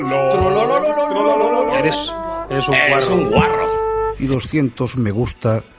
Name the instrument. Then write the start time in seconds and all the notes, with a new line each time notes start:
trombone
0.00 F#4
0.84 D4
2.06 E4
2.48 F#4
2.90 G4
3.31 A4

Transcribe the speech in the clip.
lo, lo. Eres, eres un guarro. un guarro. y 200 me gusta